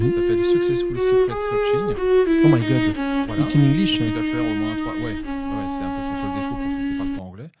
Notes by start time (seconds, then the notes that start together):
0.00 F4
0.95 F#4
1.30 G#4
1.97 F#4
2.26 E4
2.61 D#4
2.95 C#4
3.28 D#4
5.24 C#4